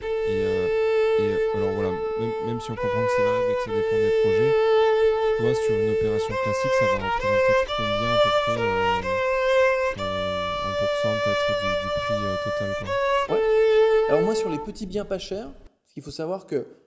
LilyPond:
\new Staff \with { instrumentName = "violin" } { \time 4/4 \tempo 4 = 131 a'1~ | a'2 b'2 | a'1~ | a'4.~ a'16 c''4. ais'8 c''16~ |
c''8. d''2 ais'4 c''16~ | c''4.~ c''16 d''2~ d''16~ | d''1 | cis''4 a'2. | }